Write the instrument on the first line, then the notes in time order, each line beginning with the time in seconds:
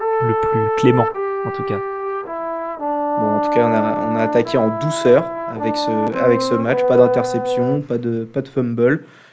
trombone
0.00 A4
1.14 G4
2.26 E4
2.78 D4
4.44 E4
5.58 D4
6.12 C4
6.69 B3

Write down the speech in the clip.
le plus clément, en tout cas. Bon, en tout cas, on a, on a attaqué en douceur avec ce, avec ce match. Pas d'interception, pas de, pas de fumble.